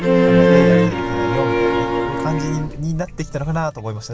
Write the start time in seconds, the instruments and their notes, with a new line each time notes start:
0.00 cello F3, viola C4, violin A4 C5
0.47 viola C#4
0.68 viola D#4
0.90 cello A#2, viola C#4, violin F4 A#4